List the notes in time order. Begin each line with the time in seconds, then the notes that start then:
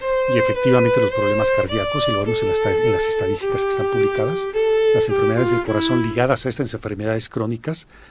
0.00 C5
0.55 B4
1.10 C5
1.68 D5
2.25 A4
3.40 G4
4.53 A4
5.09 G4
5.36 F4
5.68 E4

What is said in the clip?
Y efectivamente los problemas cardíacos, y lo vemos en las, en las estadísticas que están publicadas, las enfermedades del corazón ligadas a estas enfermedades crónicas,